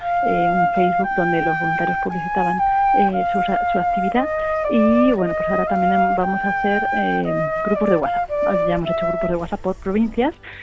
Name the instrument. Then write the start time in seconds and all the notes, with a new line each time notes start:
flute
0.00 F5
1.03 G5
2.08 G#5
2.58 G5
3.12 F5
4.14 D#5
4.63 D5
5.17 D#5
5.66 F5
6.21 G5
7.24 D#5
7.74 D5
8.01 F5
8.28 D5
8.83 E5